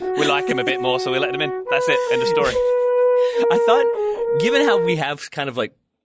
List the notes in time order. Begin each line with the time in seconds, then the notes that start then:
0.00 F#4
1.66 B4
2.06 A#4
2.52 B4
3.32 A#4
3.94 G#4
4.17 A#4